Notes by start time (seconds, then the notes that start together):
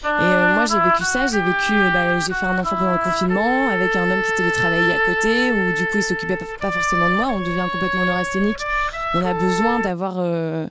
0.03 D4
0.68 E4
1.00 F#4
1.31 G4
2.29 F#4
2.63 E4
3.28 A4
6.60 D5
7.27 C#5
8.58 D5
8.92 E5
9.24 A4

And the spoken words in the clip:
Et euh, moi, j'ai vécu ça, j'ai vécu, euh, bah, j'ai fait un enfant pendant le confinement, avec un homme qui télétravaillait à côté, où du coup, il s'occupait pas, pas forcément de moi, on devient complètement neurasthénique. On a besoin d'avoir...